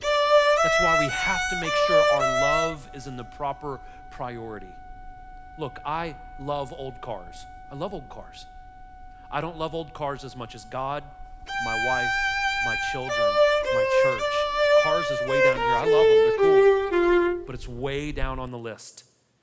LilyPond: \new Staff \with { instrumentName = "violin" } { \time 4/4 \tempo 4 = 110 d''4 e''4 fis''4 d''4 | e''4 fis''2.~ | fis''1~ | fis''1~ |
fis''1~ | fis''4 g''2. | d''4 c''4 d''2 | c''8 ais'8 a'4 g'4 f'4 | }